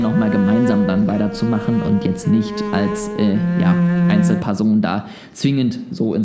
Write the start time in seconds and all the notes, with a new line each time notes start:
0.00 B3
1.15 A#3
2.23 G#3
3.33 F3